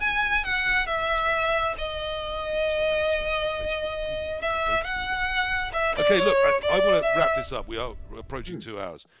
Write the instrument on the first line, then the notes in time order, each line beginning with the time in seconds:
violin
0.00 G#5
0.44 F#5
0.86 E5
1.77 D#5
4.41 E5
4.83 F#5
5.73 E5
5.96 D5
6.16 C#5
6.62 D5
7.02 E5